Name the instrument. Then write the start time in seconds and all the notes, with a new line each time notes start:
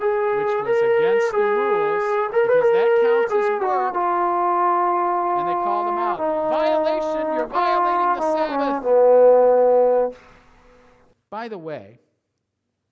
trombone
0.00 G#4
0.65 A#4
1.32 G#4
2.32 A#4
2.48 B4
2.62 A#4
3.29 G#4
3.60 F#4
3.93 F4
6.17 D#4
7.53 F4
8.18 D#4
8.49 C#4
8.81 B3